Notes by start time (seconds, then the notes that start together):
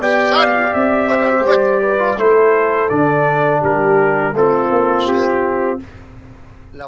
0.00 B3 G4 D5 G5
0.37 F5
0.73 C4 E5
1.08 C5
1.44 G3 D5
1.81 B4
1.98 F4
2.17 A3 E4 A4 C5
2.89 D3 D4 D5
3.61 G3 G4 A#4
4.33 A3 C4 F4 A4
4.70 A#3
5.06 C4 G4